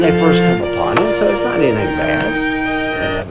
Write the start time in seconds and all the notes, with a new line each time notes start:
0.00 F3 F4 A4 F5
0.58 A#3 A#4 D5
1.76 D#3 D#4 G5
2.32 D#4
2.64 A#4 D#5
2.95 D4